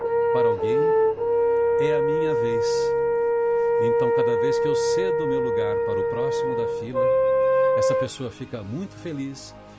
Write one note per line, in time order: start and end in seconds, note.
0.00 0.58 A#4
0.58 1.16 A4
1.17 6.93 A#4
6.93 8.08 C5